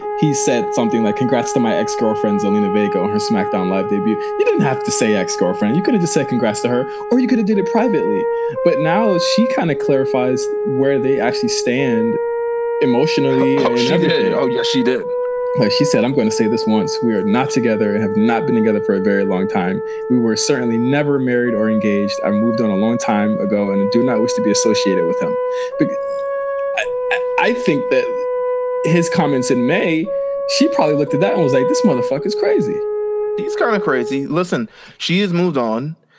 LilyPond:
\new Staff \with { instrumentName = "horn" } { \time 4/4 \tempo 4 = 56 gis'1~ | gis'2. ais'4 | c''4 gis'2 ais'4~ | ais'2 b'4 a'4~ |
a'1 | cis''2 b'2 | cis''4 b'2. | cis''4 b'4 gis'2 | }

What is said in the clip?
he said something like, "Congrats to my ex girlfriend Zelina Vega on her SmackDown Live debut." You didn't have to say ex girlfriend. You could have just said congrats to her, or you could have did it privately. But now she kind of clarifies where they actually stand emotionally oh, and she everything. Did. Oh yes, she did. Like she said, I'm going to say this once. We are not together and have not been together for a very long time. We were certainly never married or engaged. I moved on a long time ago and do not wish to be associated with him. But I, I think that his comments in May, she probably looked at that and was like, "This motherfucker's crazy." He's kind of crazy. Listen, she has moved on.